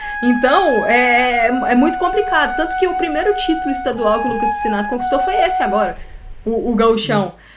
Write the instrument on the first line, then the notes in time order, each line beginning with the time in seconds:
flute
0.00 G#5
1.28 F#5
3.94 G#5
4.94 F#5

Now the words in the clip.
Então, é, é muito complicado. Tanto que o primeiro título estadual que o Lucas Piscinato conquistou foi esse agora, o, o Gauchão.